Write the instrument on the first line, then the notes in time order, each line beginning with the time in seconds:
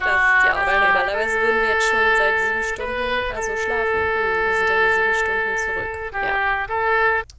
oboe
0.00 F#4
0.55 G4
1.13 A4
2.78 B4
3.35 A4
6.12 G4
6.68 A4